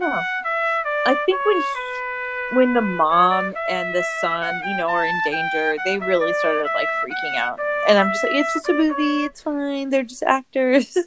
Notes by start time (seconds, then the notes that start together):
0.00 F#5
0.43 E5
0.84 D5
1.31 C#5
1.74 B4
3.09 C#5
3.29 D5
3.55 E5
4.41 F#5
4.62 G5
4.86 A5
5.31 G5
5.76 F#5
6.00 E5
6.19 D5
6.64 E5
7.09 F#5
7.57 D5
7.97 E5
8.64 D5
8.89 C#5